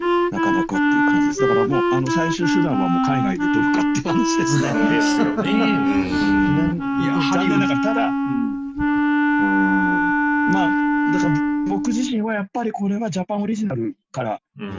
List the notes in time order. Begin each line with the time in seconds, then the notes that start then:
0.00 F4
0.33 E4
0.71 D4
1.35 G4
1.68 F4
2.03 E4
2.38 D4
2.68 C4
3.35 D4
4.03 E4
4.69 D4
5.41 C#4
6.07 D4
6.75 C#4
8.75 D4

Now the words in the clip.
なかなかっていう感じです。だからもう、あの、最終手段はもう海外で撮るかっていう話です。ね。ですよね。うん。残念ながら、ただ、うん。うん、まあ、だから僕自身はやっぱりこれはジャパンオリジナルからうん。